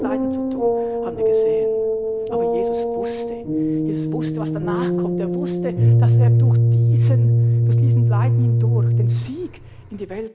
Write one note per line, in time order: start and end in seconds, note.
0.00 0.58 C4
0.58 1.15 A#3
1.15 2.29 A3
2.29 3.45 A#3
3.45 4.60 D#3
4.61 5.76 F3
5.76 9.22 A#2